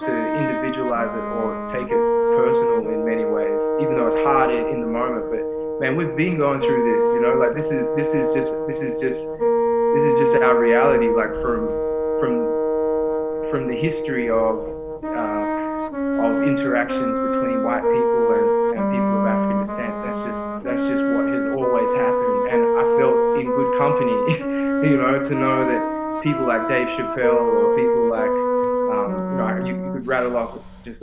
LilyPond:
\new Staff \with { instrumentName = "bassoon" } { \time 4/4 \tempo 4 = 64 dis'4 gis4 ais4 dis4~ | dis2. ais4 | dis2 ais2 | dis1 |
dis'4 cis'4 c'4 ais4 | g4 gis4 cis'4 b4 | ais4 b4 cis'4 dis'4 | e'4 ais4 b4 fis4 | }